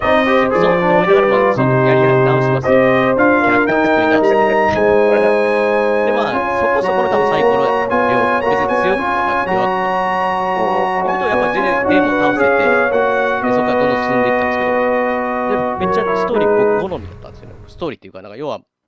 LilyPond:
<<
  \new Staff \with { instrumentName = "trumpet" } { \time 4/4 \tempo 4 = 114 dis''4 d''2 c''4~ | c''4 dis''4 f''4 g''4 | ais''4 gis''2.~ | gis''4 ais''2 gis''4 |
ais''8 gis''4. ais''2~ | ais''4 gis''4. fis''4 f''8~ | f''8 fis''4 dis''2~ dis''8~ | dis''2 cis''4 b'4 | }
  \new Staff \with { instrumentName = "horn" } { \time 4/4 d''8 c''4. b'4 g'4~ | g'4 c''4. ais'4.~ | ais'4 c''2. | cis''1~ |
cis''1~ | cis''4. d''8 cis''4 b'8 cis''8~ | cis''4. b'2~ b'8~ | b'2 ais'4 gis'4 | }
  \new Staff \with { instrumentName = "trombone" } { \time 4/4 dis'8 g'8 gis'8 d'8 g'8 f'8 dis'4~ | dis'4 g'4 f'4 dis'4~ | dis'1 | f'4 fis'2 f'4 |
fis'4 f'4 fis'2~ | fis'2 f'8 fis'4 gis'8~ | gis'8 fis'2.~ fis'8~ | fis'2~ fis'8 e'8 dis'4 | }
  \new Staff \with { instrumentName = "tuba" } { \time 4/4 c'4 f4 g4 c4~ | c4 c'4 d'4 dis'4 | g4 gis2. | cis'4 fis8 gis8 ais4 b4 |
ais8 b8 cis'4 fis2~ | fis4. b8 cis'8 d'4 cis'8 | b8 ais4 b2~ b8~ | b2 fis4 gis4 | }
>>